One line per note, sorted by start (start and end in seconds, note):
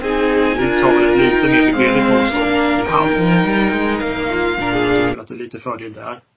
0.00 0.57 C4
0.00 0.59 D#4
0.00 0.57 G#4
0.00 1.16 G#5
0.57 1.16 D4
0.57 1.44 F4
0.57 1.71 A#4
1.16 1.73 D#4
1.16 1.72 G5
1.44 1.73 D#4
1.72 2.28 G#3
1.72 2.30 C4
1.72 2.31 C5
1.72 2.83 F5
2.28 2.85 A#3
2.28 2.86 D4
2.28 4.29 A#4
2.83 3.17 D#3
2.83 4.57 D#4
2.83 3.97 G5
3.17 3.44 F3
3.44 3.72 G3
3.72 4.00 G#3
4.00 4.58 A#3
4.00 5.14 F5
4.29 4.57 F4
4.58 5.15 A#2
4.58 5.15 D4
4.58 4.72 A#4
4.72 5.15 G#4